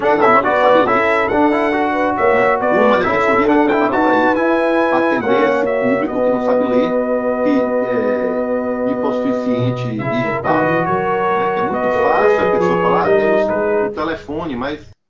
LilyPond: <<
  \new Staff \with { instrumentName = "trumpet" } { \time 4/4 \tempo 4 = 138 fis''8 e''8 d''4 e''4 fis''4~ | fis''4 e''4 d''4 e''4 | fis''8 g''8 a''4 gis''2 | fis''4 e''4 dis''2~ |
dis''1~ | dis''2. e''4 | dis''4 cis''2 dis''4~ | dis''4 cis''4 dis''4 b'4 | }
  \new Staff \with { instrumentName = "horn" } { \time 4/4 a'4 b'4 a'2~ | a'8 b'8 cis''4 b'4 a'4~ | a'4 b'2. | cis''2 b'2~ |
b'1~ | b'2.~ b'8 ais'8 | b'4 ais'2 b'4~ | b'2 ais'4 gis'4 | }
  \new Staff \with { instrumentName = "trombone" } { \time 4/4 d'8 e'8 fis'4 e'4 d'8 e'8 | fis'2. e'4 | d'8 e'8 fis'4 e'2 | cis'4 fis'2.~ |
fis'1~ | fis'2. e'4 | fis'1 | gis'2 dis'2 | }
  \new Staff \with { instrumentName = "tuba" } { \time 4/4 d'8 cis'8 b4 cis'4 d'4~ | d'4 ais4 b4 cis'4 | d'4 dis'4 e'2 | ais2 b2~ |
b1~ | b2 b,4 cis4 | dis8 e8 fis2 b8 ais8 | gis8 fis8 f4 g4 gis4 | }
>>